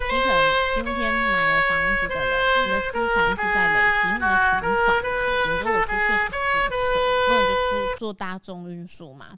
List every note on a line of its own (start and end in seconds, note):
0.00 0.83 C5
0.85 2.09 C#5
2.09 2.93 C5
2.93 3.35 A#4
3.37 4.20 G#4
4.20 4.62 F#4
4.62 5.02 A#4
5.02 5.64 B4
5.64 5.85 A4
5.88 6.30 G#4
6.32 6.70 C#5
6.70 7.96 B4